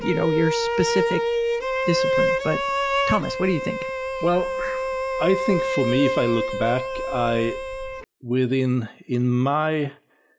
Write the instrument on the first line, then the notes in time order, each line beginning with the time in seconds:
violin
0.00 A#4
1.60 C5
2.39 C#5
3.22 C5